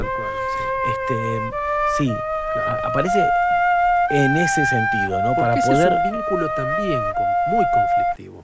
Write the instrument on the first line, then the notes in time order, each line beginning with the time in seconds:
flute
0.01 C5
1.51 D5
2.06 D#5
3.05 F5
4.07 G5
5.10 F5
6.11 D#5
7.13 F5